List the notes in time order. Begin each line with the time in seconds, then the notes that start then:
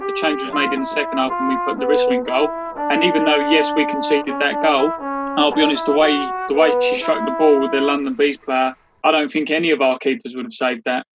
0.00 G4
0.51 F4
0.76 E4
1.29 F4
1.77 B3
2.25 E4
2.76 D4
4.26 C#4
4.50 D4
4.77 E4
4.99 C#4
5.53 D4
5.74 E4
6.02 F#4
6.52 B3
7.00 E4